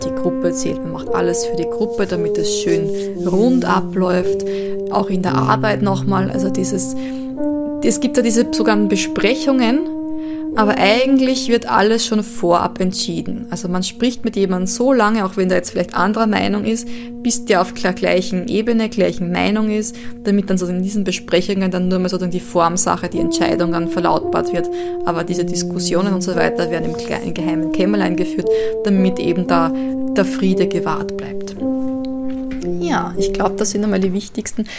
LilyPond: \new Staff \with { instrumentName = "tuba" } { \time 4/4 \tempo 4 = 57 c'4 ais4 gis8 g8 f4 | g4 c4 c'4 d'4 | dis'2 c'4 ais4~ | ais1~ |
ais1~ | ais2 e'4 f'4 | f4 ais4 dis'4 a8 b8 | c'4 g4 c'4 f8 g8 | }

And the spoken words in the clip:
die Gruppe zählt. Man macht alles für die Gruppe, damit es schön rund abläuft. Auch in der Arbeit nochmal, also dieses, es gibt ja diese sogenannten Besprechungen, aber eigentlich wird alles schon vorab entschieden. Also man spricht mit jemandem so lange, auch wenn der jetzt vielleicht anderer Meinung ist, bis der auf der gleichen Ebene, gleichen Meinung ist, damit dann so in diesen Besprechungen dann nur mal sozusagen die Formsache, die Entscheidung dann verlautbart wird. Aber diese Diskussionen und so weiter werden im kleinen geheimen Kämmerlein geführt, damit eben da der Friede gewahrt bleibt. Ja, ich glaube, das sind einmal die wichtigsten.